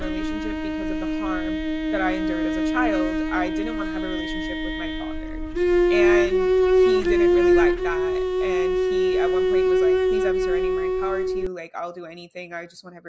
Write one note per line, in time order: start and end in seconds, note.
0.00 5.55 D#4
5.55 6.28 F4
6.28 7.02 F#4
7.03 7.77 F4
7.77 11.46 F#4